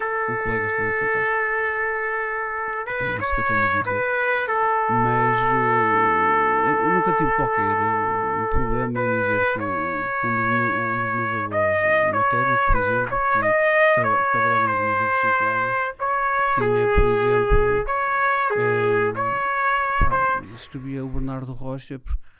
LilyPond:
\new Staff \with { instrumentName = "trumpet" } { \time 4/4 \tempo 4 = 94 a'1~ | a'8 b'8 cis''4 b'4 a'4~ | a'1~ | a'2 b'4 cis''4~ |
cis''2 dis''4 cis''4 | b'8 cis''8 dis''4 cis''4 c''4~ | c''4 cis''4 gis'2 | cis''4 gis'4 cis''4. c''8 | }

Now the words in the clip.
com colegas também fantásticos. Que tem, é isso que eu tenho a dizer. Mas uh, eu nunca tive qualquer um problema em dizer que, o, que um, dos um, dos meus avós maternos, por exemplo, que, que, traba, que trabalhava na vinha desde os 5 anos, que tinha, por exemplo, um, opa, escrevia o Bernardo Rocha porque